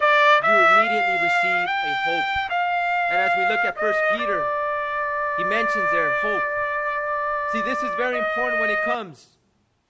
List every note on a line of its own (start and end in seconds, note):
0.00 0.42 D5
0.42 0.83 E5
0.83 1.66 F5
1.66 2.49 G5
2.49 3.74 F5
3.75 4.17 D#5
4.18 8.11 D5
8.11 8.95 D#5